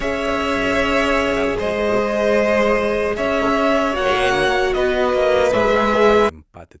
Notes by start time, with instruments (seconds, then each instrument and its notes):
0.00 cello C#4, viola G#4, violin C#5 E5
1.58 cello G#3, violin C5 D#5
3.16 cello C#4, violin C#5 E5
3.91 cello A#3, viola F#4, violin F#5
4.73 cello B3, violin B4 D#5
5.13 cello A#3
5.52 cello G#3, viola G#4, violin E5